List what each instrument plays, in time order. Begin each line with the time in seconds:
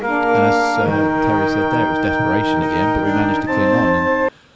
0.00 double bass A#3, saxophone D4 A#4, clarinet F5
0.86 double bass D#3, saxophone D#4, clarinet G5
2.61 double bass D#4
3.03 double bass D4
3.46 double bass C4, saxophone C5, clarinet A5